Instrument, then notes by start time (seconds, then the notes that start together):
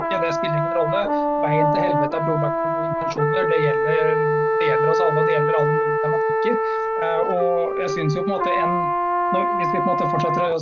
trombone
0.00 E4
1.05 D4
2.11 E4
3.17 A4
7.37 G4
8.39 F4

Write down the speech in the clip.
ikke, det spiller ingen rolle. Veien til helvete er brolagt med gode intensjoner. Det gjelder, det gjelder oss alle, og det gjelder alle mulige tematikker. Eh, og jeg synes jo på en måte en hvis vi på en måte fortsetter å